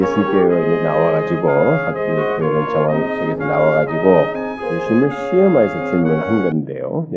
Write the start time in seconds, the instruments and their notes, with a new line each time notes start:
0.00 tuba A#3, trombone C#4, horn G#4, trumpet C#5
0.25 horn G4
0.48 tuba G#3, trombone G#4, horn C5, trumpet D#5
1.44 tuba C#4, horn C#5, trumpet F5
1.93 tuba G#3, horn C5, trumpet D#5
2.16 trombone F#4
2.40 tuba A#3, trombone F4, horn A#4, trumpet C#5
2.87 tuba C4, trombone D#4, horn G#4, trumpet D#5
3.38 trombone C#4, tuba C#4, trumpet F5
3.87 trombone D#4, trumpet D#5
4.33 tuba C4, trumpet G#5
4.57 tuba A#3, trombone G#4, horn C5
4.86 tuba G#3
5.06 tuba C#4, horn C#5, trumpet F5
5.77 tuba C4
6.01 tuba A#3, trombone C#4, trumpet F#5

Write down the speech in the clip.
예수님께 나와가지고 그런 정황 속에서 나와가지고 예수님을 시험하여서 질문한 건데요.